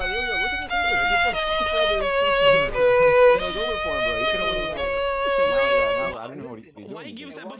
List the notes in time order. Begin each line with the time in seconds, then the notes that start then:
0.00 F#5
0.69 F5
1.33 D#5
2.01 C#5
2.74 B4
3.38 D#5
4.76 C#5